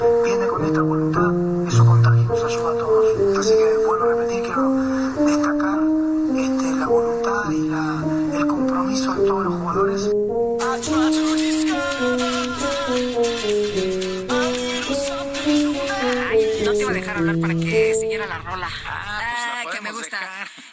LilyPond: \new Staff \with { instrumentName = "tuba" } { \time 4/4 \tempo 4 = 105 ais4 dis4 f4 ais,4 | ais4 a8 g8 a4 ais4 | c'4 d'4 dis'4 c'4 | ais4 dis4 dis'8 d'8 c'4 |
g8 f8 g8 gis8 ais4 dis'4~ | dis'8 cis'8 b4 cis'8 b8 ais8 gis8 | fis4 b4 cis'4 d'8 cis'8 | b8 a8 gis8 fis8 e4 a4 | }